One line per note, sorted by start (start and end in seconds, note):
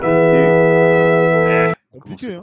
0.00 1.74 E3
0.00 1.74 B3
0.00 1.31 G#4
0.00 1.74 E5
1.31 1.74 A4